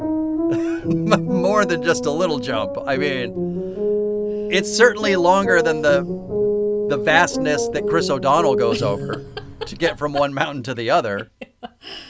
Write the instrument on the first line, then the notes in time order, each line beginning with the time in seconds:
tuba
0.00 D#4
0.37 E4
0.84 E3
1.26 B3
2.51 C#4
2.94 F#3
3.34 F3
3.54 F#3
3.75 G#3
5.01 C#4
5.43 A#3
5.88 F3
6.07 F#3
6.29 G#3
7.09 C#4
7.33 C4
7.53 A#3
7.77 G#3
7.97 F#3
8.36 G#3
8.79 C#3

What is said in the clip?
More than just a little jump. I mean, it's certainly longer than the the vastness that Chris O'Donnell goes over to get from one mountain to the other.